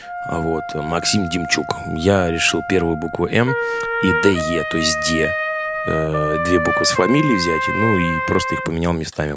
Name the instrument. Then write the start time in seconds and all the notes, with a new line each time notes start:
trumpet
0.00 F5
3.46 A#4
4.34 D#5
6.12 D5
6.95 C5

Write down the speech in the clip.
Вот, Максим Демчук. Я решил первую букву М и ДЕ, то есть Де. Э, две буквы с фамилией взять, ну, и просто их поменял местами.